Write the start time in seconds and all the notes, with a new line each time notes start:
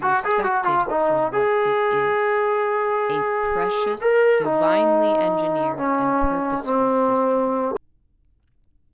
0.02 F#4
0.24 G#4
0.43 F#4
0.64 F4
0.90 D#4
1.32 G#4
4.01 A#4
4.44 D#4
5.77 C#4
6.64 C4